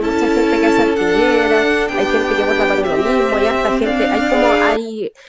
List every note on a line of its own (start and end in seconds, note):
0.00 0.97 C#4
0.00 0.95 E4
0.00 1.92 A4
0.00 0.95 A5
0.95 2.87 D4
0.95 1.89 D4
0.95 1.88 F#5
1.88 2.84 B3
1.88 3.82 G4
1.88 2.83 G5
2.84 3.82 C4
2.84 4.29 C4
2.84 3.79 E5
3.82 4.77 D4
3.82 4.77 D5
3.82 4.77 F5
4.29 4.77 G#4